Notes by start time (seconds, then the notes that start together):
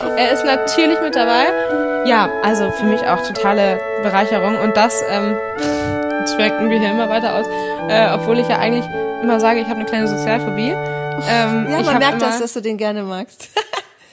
0.00 B3 A4 D#5 F#5
0.56 A3
1.09 E4 B4 E5 G#5
1.67 D4 F#5
2.22 C#4 E4 A4 G#5
2.76 B3 B4
3.32 A3 A4 C#5 E5
5.55 D4 D5 F#5
6.09 G5
6.64 F#3 D4 A5
7.24 A4
7.77 E3 B4 G5
8.89 A3 C#4 A4
9.99 D3 D4 F#5
11.64 E4 G5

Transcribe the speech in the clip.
Er ist natürlich mit dabei. Ja, also für mich auch totale Bereicherung und das ähm, schwenken wir hier immer weiter aus, äh, obwohl ich ja eigentlich immer sage, ich habe eine kleine Sozialphobie. Ähm, ja, man merkt das, dass du den gerne magst.